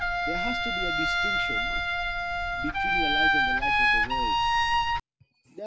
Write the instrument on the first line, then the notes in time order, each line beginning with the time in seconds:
oboe
0.00 F5
2.74 G5
3.61 G#5
4.09 A#5